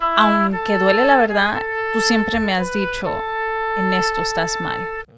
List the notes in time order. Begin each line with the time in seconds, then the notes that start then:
0.00 E4
0.52 A4
1.28 G#4
1.53 A4
2.57 B4
3.04 A4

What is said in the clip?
aunque duele la verdad, tú siempre me has dicho, en esto estás mal.